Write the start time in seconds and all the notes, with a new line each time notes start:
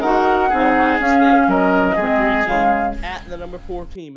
0.00 D#4 F#4 A#4 F#5
0.49 C4 D#4 G#4
0.98 C#4 F5
1.47 F#3 A#4 D#5
1.95 G#3 C4 G#4
2.44 C#3 G#3 F5